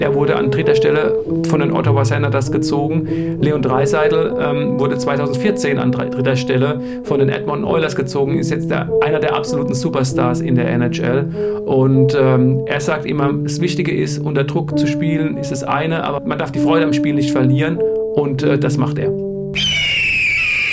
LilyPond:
\new Staff \with { instrumentName = "tuba" } { \time 4/4 \tempo 4 = 98 gis4 a4 e4 a,4 | dis4 e8 fis8 gis8 a8 b4~ | b2.~ b8 gis8~ | gis8 fis4 e4 a4 b8~ |
b8 e2 gis4 a8~ | a4. d2~ d8 | d'4 cis'2 d'4~ | d'4 a4 d4 g4 | }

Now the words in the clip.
Der wurde an dritter Stelle von den Ottawa Senators gezogen. Leon Dreiseidel ähm, wurde 2014 an dritter Stelle von den Edmonton Oilers gezogen, ist jetzt der, einer der absoluten Superstars in der NHL. Und ähm, er sagt immer, das Wichtige ist, unter Druck zu spielen, ist das eine, aber man darf die Freude am Spiel nicht verlieren und äh, das macht er.